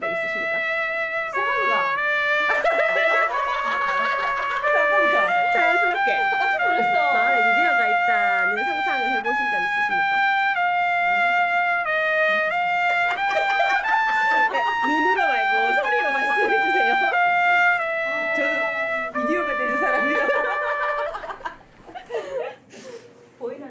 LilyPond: \new Staff \with { instrumentName = "trumpet" } { \time 4/4 \tempo 4 = 91 e''2 cis''4 d''4 | e''4 cis''2 d''4 | f''4 g''4 f''2~ | f''4 g''4 gis''4 g''4 |
f''2 dis''4 f''4 | g''4 a''4 ais''4 g''4 | gis''4 g''4 f''4 e''4~ | e''4 d''2. | }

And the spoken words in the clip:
적 있으십니까? 시작한 거가 아까부터 자연스럽게 깜짝 놀랐어. 마을에 미디어가 있다는 상상을 해보신 적 있으십니까? 문 닫을까? 네, 눈으로 말고 소리로 말씀해 주세요 저는 비디오가 되는 사람이라 보이는